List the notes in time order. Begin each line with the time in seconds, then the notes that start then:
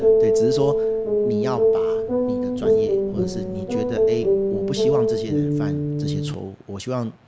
0.00 A3
1.05 G#3
1.56 A3
2.08 B3
2.63 A3
2.87 G3
3.16 F#3
3.68 B3
3.95 A3
4.23 G3
4.76 A3
5.28 D3